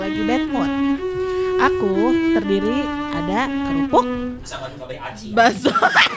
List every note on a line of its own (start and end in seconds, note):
0.00 0.48 D#4
0.48 0.97 C#4
0.98 1.94 F#4
1.94 2.43 E4
2.43 3.40 D4
3.43 3.89 C#4
3.89 4.37 B3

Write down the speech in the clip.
lagi bad mood? Aku terdiri ada kerupuk, bakso,